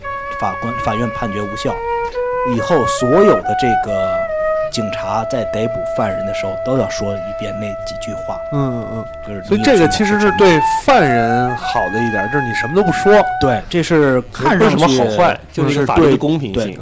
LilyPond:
\new Staff \with { instrumentName = "flute" } { \time 4/4 \tempo 4 = 141 cis''1 | ais'4 b'4 cis''4 dis''4 | fis''4 e''4 dis''4 e''4~ | e''1~ |
e''1~ | e''2~ e''8 fis''4 gis''8~ | gis''8 a''4 fis''8 f''8 fis''8 gis''16 fis''16 gis''8~ | gis''2 fis''2 | }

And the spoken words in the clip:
法官法院判决无效。以后所有的这个警察在逮捕犯人的时候都要说一遍那几句话，嗯嗯嗯。就是所以这个其实是对犯人好的一点，就是你什么都不说。对，这是看上去什么好坏，就是是法律公平对性。